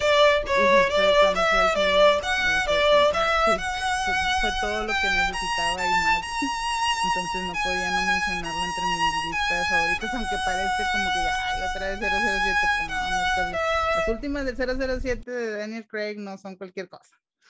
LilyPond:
\new Staff \with { instrumentName = "violin" } { \time 4/4 \tempo 4 = 135 d''4 cis''4 d''4 e''4 | d''4 fis''4 d''4 e''4 | fis''2. g''4 | ais''4 a''4 ais''2~ |
ais''4 gis''2 ais''4~ | ais''4 gis''4. fis''4.~ | fis''2. gis''4~ | gis''4 fis''4. e''4. | }